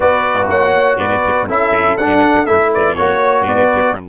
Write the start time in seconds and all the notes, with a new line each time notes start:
0.00 B3 F#4 B4 D5
0.48 A#3 C#5 F#5
0.98 B3 B4 D5
1.46 C#4 E4 A4 E5
1.97 D4 F#5
2.46 A3 E4 E5
2.73 B4 D5
2.95 A#3 F#4 C#5
3.46 B3 B4 D5